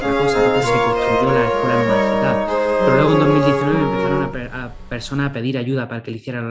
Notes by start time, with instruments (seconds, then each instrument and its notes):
0.00 bassoon C#4, trombone C#4, viola G#4, violin F5
0.32 bassoon C4, trombone D#4
0.63 bassoon A#3, trombone F4, viola C#5
0.93 viola C5, violin D#5
1.26 viola A#4, violin C#5
1.52 bassoon G#3
1.85 bassoon G3, trombone D#4
2.45 bassoon G#3, viola G#4, violin C5
2.79 bassoon F#3
3.07 bassoon F3, trombone C#4, violin C#5
3.39 bassoon C#3
3.70 bassoon F#3, violin A#4
3.98 viola F#4